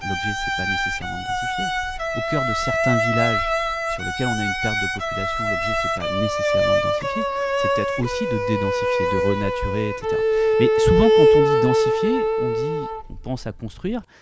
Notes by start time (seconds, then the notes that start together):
0.00 G5
1.01 F#5
1.99 E5
3.99 F#5
4.99 E5
6.00 D5
7.01 C#5
8.04 B4
10.00 A4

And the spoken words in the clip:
l'objet c'est pas nécessairement de densifier. Au cœur de certains villages sur lesquels on a une perte de population, l'objet c'est pas nécessairement de densifier, c'est peut-être aussi de dédensifier, de renaturer, etc. Mais souvent quand on dit densifier, on dit, on pense à construire